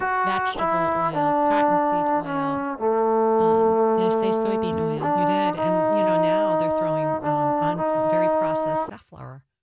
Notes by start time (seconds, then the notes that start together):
0.00 F#4
0.58 E4
1.13 D4
2.24 C#4
2.78 A3
5.02 D4
5.56 D#4
7.21 D4
7.77 D#4